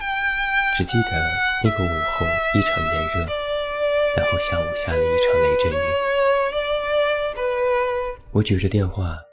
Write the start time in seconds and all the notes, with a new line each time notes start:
0.00 G5
0.88 F#5
1.64 E5
3.27 D5
4.90 B4
5.71 C#5
6.52 D5
7.35 B4